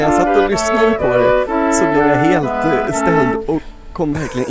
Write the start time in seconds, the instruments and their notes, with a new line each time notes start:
0.00 bassoon D4, clarinet F4, oboe A4, flute F5
0.25 clarinet G4, oboe B4
0.50 bassoon A3, clarinet A4, oboe C#5, flute E5
0.96 bassoon B3, clarinet F#4, oboe B4, flute D5
1.46 bassoon C#4, clarinet E4, oboe A4, flute E5
1.93 bassoon D4, clarinet D4, flute F#5
2.40 bassoon G#3, clarinet B3, oboe B4, flute E5
2.90 bassoon A3, clarinet C#4, oboe A4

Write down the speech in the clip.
jag satt och lyssnade på det så blev jag helt eh, ställd och kom verkligen